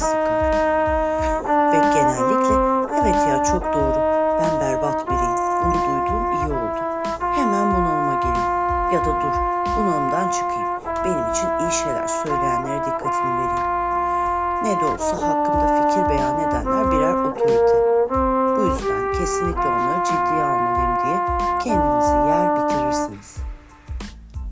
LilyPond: \new Staff \with { instrumentName = "trombone" } { \time 4/4 \tempo 4 = 83 dis'2 d'4 c'4 | d'4 dis'2 f'4~ | f'4 e'4 f'2~ | f'2. e'4~ |
e'4 f'8 e'8 f'2~ | f'8. dis'16 d'2 c'4 | ais4 c'4 g'4 f'4~ | f'2 d'2 | }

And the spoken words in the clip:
sıkar. Ve genellikle evet ya çok doğru ben berbat biriyim. Bunu duyduğum iyi oldu. Hemen bunalıma gireyim. Ya da dur bunalımdan çıkayım. Benim için iyi şeyler söyleyenlere dikkatimi vereyim. Ne de olsa hakkımda fikir beyan edenler birer otorite. Bu yüzden kesinlikle onları ciddiye almalıyım diye kendinizi yer bitirirsiniz.